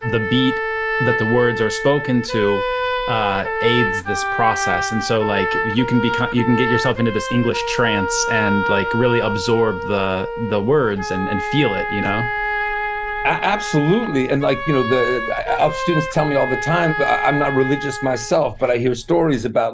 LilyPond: \new Staff \with { instrumentName = "oboe" } { \time 4/4 \tempo 4 = 104 a'1 | b'2 a'4 g'4~ | g'4 a'4 ais'4 a'4 | c''4 ais'2.~ |
ais'2. gis'4~ | gis'1~ | gis'4 cis''4.~ cis''16 ais'16 c''4 | gis'1 | }